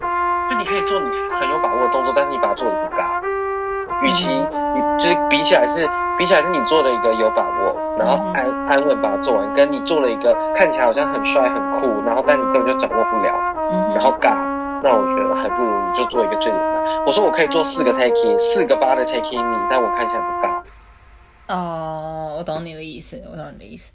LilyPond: \new Staff \with { instrumentName = "trombone" } { \time 4/4 \tempo 4 = 93 f'4 g'4 f'2 | dis'8 f'8 g'4 f'8 dis'8 d'4~ | d'4 f'2. | dis'4 cis'2. |
dis'4 cis'2 c'4 | f'4 dis'4 cis'4 c'4 | f'4 dis'2 cis'8 c'8 | ais4 dis'4 f'2 | }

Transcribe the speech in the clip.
就你可以做你很有把握的动作，但是你把它做的不尬，与其与就是比起来是比起来是你做了一个有把握，然后嗯安、安稳把它做完，跟你做了一个看起来好像很帅很酷，然后但你根本就掌握不了，嗯，然后尬。那我觉得还不如你就做一个最简单。我说我可以做四个 taking，四个八的 taking 你，但我看起来不尬。哦，我懂你的意思，我懂你的意思。